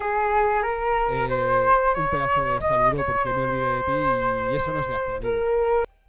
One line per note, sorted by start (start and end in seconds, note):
0.00 0.62 G#4
0.62 1.27 A#4
1.29 1.94 C5
1.94 2.59 C#5
2.60 2.93 D#5
2.97 3.25 C#5
3.25 5.20 C5
5.23 5.85 A#4